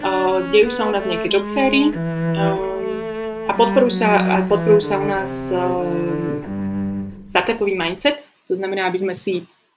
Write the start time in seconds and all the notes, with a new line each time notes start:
0.00 D4
0.29 C#4
0.64 B3
0.97 A3
1.28 G#3
1.94 E3
2.57 A3
3.55 G3
3.85 F#3
4.50 E3
4.82 D3
5.16 C3
5.78 D3
6.45 G2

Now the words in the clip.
dejú sa u nás nejaké job fairy um, a podporujú sa, a podporujú sa u nás um, startupový mindset, to znamená, aby sme si